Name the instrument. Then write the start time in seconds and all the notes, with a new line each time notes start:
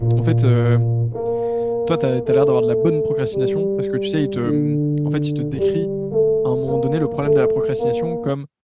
tuba
0.00 A#2
1.13 A#3
2.24 A3
3.32 G3
4.42 D3
5.57 G3
6.11 A3
6.67 A#3
7.24 A3
7.79 A#3